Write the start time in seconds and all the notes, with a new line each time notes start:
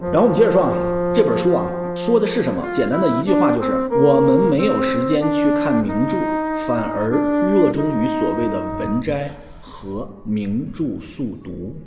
0.00 F3
2.62 F4
2.91 E4
3.26 D4
3.60 C4
3.89 A#3
4.57 C4
5.18 D4
5.87 D#4
7.10 D4
7.75 D#4